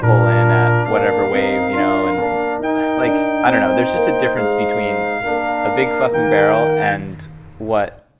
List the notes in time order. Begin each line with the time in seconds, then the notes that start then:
0.00 A#2 D4 F4 A#4
0.85 A#3 A#4 F5
1.31 C4 D#4
1.72 D4 F4
2.18 A#3 D4
2.59 D#4 G5
3.04 D4
3.45 C4 C5
3.94 A#3
4.35 G#3 F5
5.21 A#3 D4 A#4
6.09 D#3 A#3 G5